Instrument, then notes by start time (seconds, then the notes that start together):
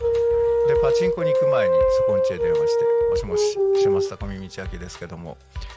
horn
0.00 A#4
1.19 C5
2.37 A#4
3.28 G#4
3.55 G4